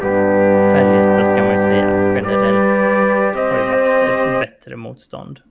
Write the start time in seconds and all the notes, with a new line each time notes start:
0.00 G2 B3 D4 G4
2.23 G3 G4 B4 D5
3.33 C4 C5 D#5